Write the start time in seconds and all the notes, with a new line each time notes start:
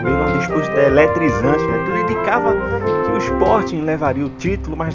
0.00 F3 C4 A4 F5
0.47 G3 G4 A#4 D#5
0.70 A3 C5
0.95 A#3 F4 D5
1.17 A#4
1.41 E3 G4 C5
1.87 F3 F4 A4
2.13 E4
2.32 G3 D4 G4 A#4
2.58 C4
2.68 A#3
2.79 A3 C4 F4 A4
3.05 A#3
3.26 C4 G4